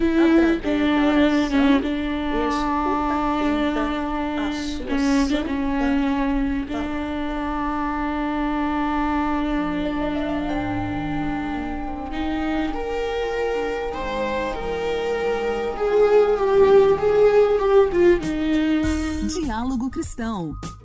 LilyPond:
\new Staff \with { instrumentName = "viola" } { \time 4/4 \tempo 4 = 99 e'4 d'4. cis'8 d'4~ | d'1 | cis'8. d'16 cis'2 d'4~ | d'1~ |
d'1 | dis'4 ais'2 c''4 | ais'2 gis'4 g'4 | gis'4 g'8 f'8 dis'2 | }